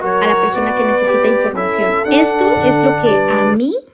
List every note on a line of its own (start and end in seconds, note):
0.00 0.53 F#3
0.00 1.01 F#4
0.00 0.52 A#4
0.00 0.54 C#5
0.52 1.53 B3
0.52 1.53 B4
0.52 1.55 D5
1.06 1.55 G4
1.53 2.04 C#4
1.53 2.06 E4
1.53 3.05 A4
1.53 2.04 E5
2.04 2.56 D4
2.04 3.57 D4
2.04 3.05 F#5
2.56 3.06 D3
3.05 3.57 G3
3.05 3.56 B4
3.05 3.55 D5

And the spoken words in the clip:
a la persona que necesita información. Esto es lo que a mí